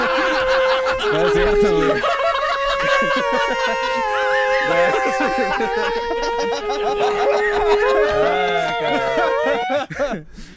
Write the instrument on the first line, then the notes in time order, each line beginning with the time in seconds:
violin
0.00 C5
1.01 G#4
2.02 C#5
3.52 C5
5.59 A#4
6.59 G#4
8.63 A#4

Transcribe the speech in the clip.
no es cierto, güey. Ah, cabrón.